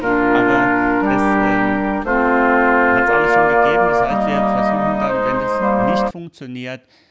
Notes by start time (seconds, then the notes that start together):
0.00 A#2 D4 F4 A#4
1.00 G3 G4
2.03 A3 C4 F4 C5
3.05 A#3 D5
4.07 G3 D#4 D#5
5.08 G#3 C5
5.59 G3 A#3